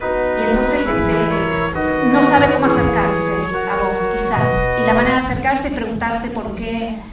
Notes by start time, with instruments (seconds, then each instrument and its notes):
0.00 tuba B3, trombone D#4, horn F#4, trumpet B4
0.84 tuba E3, trombone E4, horn G#4
1.29 horn A#4, trumpet C#5
1.73 tuba D#3, trombone F#4, horn B4, trumpet D#5
2.61 tuba E3, trombone G#4, trumpet C#5
3.48 tuba F#3, trombone F#4, horn A#4
4.32 tuba B2, horn B4, trumpet D#5